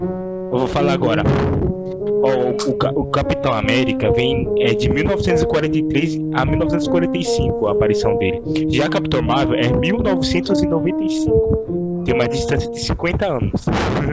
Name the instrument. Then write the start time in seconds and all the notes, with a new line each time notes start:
tuba
0.00 F#3
0.78 F3
1.00 D#3
1.21 C#3
1.61 F#3
1.99 G#3
2.80 C#3
3.23 C#4
3.62 C4
4.04 A#3
4.44 G#3
5.27 A#3
5.63 D#3
6.46 D#4
6.64 D4
6.85 C4
7.24 A#3
7.67 G#3
8.01 A#3
8.45 D#3
9.26 D#4
9.65 B3
10.05 C4
10.48 D4
10.88 D#4
11.26 A3
11.68 F3
12.07 A#3